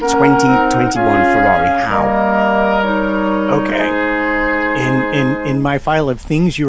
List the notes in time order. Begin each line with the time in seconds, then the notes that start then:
0.00 A#3 C#4 A#4 F#5
0.44 C4 D#4
0.94 C#4 F4 G#4 F5
1.41 C#4
1.88 G3 A#3 A#4 D#5
2.82 D#4 C#5
3.72 G#3 G#4 C5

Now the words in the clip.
2021 Ferrari. How? Okay. In in in my file of things you